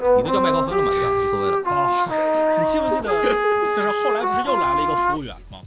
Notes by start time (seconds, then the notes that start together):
0.00 B3
0.27 C4
0.71 G4
1.64 F4
2.09 D#4
3.07 G#4
4.22 F#4
4.46 F4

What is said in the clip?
你都叫麦高芬了嘛，对吧？无所谓了。哦，你记不记得，就是后来不是又来了一个服务员吗？